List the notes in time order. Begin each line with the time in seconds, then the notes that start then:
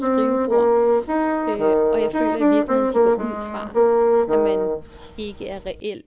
0.00 C4
0.49 A#3
1.07 D#4
1.58 D#3
2.13 D#4
2.38 D4
2.67 C4
2.93 A#3
3.16 G#3
3.74 A#3
4.26 D#3